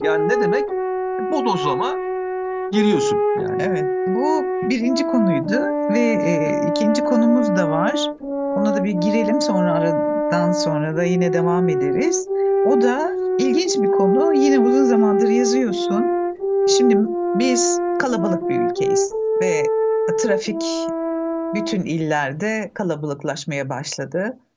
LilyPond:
\new Staff \with { instrumentName = "horn" } { \time 4/4 \tempo 4 = 88 gis'4 fis'2. | gis'4 fis'2 e'4 | d'1 | cis'4 d'2. |
fis'2 g'4 fis'4 | g'2. f'4 | g'4 f'4. e'8 f'8 g'8 | a'2 e'2 | }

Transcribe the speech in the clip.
Yani ne demek? Bodozlama giriyorsun yani. Evet. Bu birinci konuydu ve e, ikinci konumuz da var. Ona da bir girelim sonra aradan sonra da yine devam ederiz. O da ilginç bir konu. Yine uzun zamandır yazıyorsun. Şimdi biz kalabalık bir ülkeyiz ve trafik bütün illerde kalabalıklaşmaya başladı.